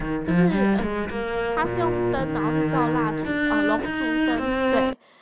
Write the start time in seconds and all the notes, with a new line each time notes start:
0.00 D#3
0.27 F3
0.51 G3
0.82 G#3
1.09 A#3
1.64 A#2
2.17 D#3
3.25 D4
3.85 D#4
4.38 C4